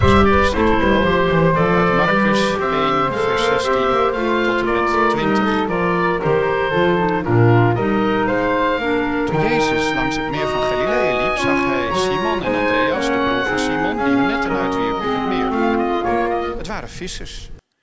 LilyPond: <<
  \new Staff \with { instrumentName = "oboe" } { \time 4/4 \tempo 4 = 116 e''8 d''8 c''2 d''4~ | d''4 e''4 f''4 e''4 | f''4 d''4 dis''4 d''4 | c''2 ais'4 dis''4 |
f''2 g''2 | ais''4 gis''2 ais''4 | gis''4 fis''2 f''4 | dis''2 f''8 dis''8 cis''8 dis''8 | }
  \new Staff \with { instrumentName = "flute" } { \time 4/4 c''8 b'8 a'8 b'8 c''2 | b'4 c''2.~ | c''4 ais'4. a'8 ais'4~ | ais'4 a'4 f'4 ais'4 |
c''4 ais'2. | dis''2 cis''2 | c''4 cis''4 gis'2 | ais'4 gis'8 fis'8 f'2 | }
  \new Staff \with { instrumentName = "clarinet" } { \time 4/4 g'4 e'4 g'4 a'4 | g'2 a'4 g'4 | f'2 dis'4 f'4 | g'4 f'8 dis'8 d'4 dis'4~ |
dis'4 d'4 dis'2 | fis'2 f'4 fis'8 f'8 | dis'4 cis'4 dis'4 cis'4~ | cis'4 c'2 ais4 | }
  \new Staff \with { instrumentName = "double bass" } { \time 4/4 g4 a8 g8 f8 e8 f4 | g4 c'4 gis8 ais8 c'8 ais8 | a4 ais8 a8 g4 f4 | dis4 f4 ais,4 g4 |
gis4 ais4 dis2 | dis'4 b4 cis'4 fis4 | gis4 ais4 c'4 cis'4 | fis4 gis4 a4 ais4 | }
>>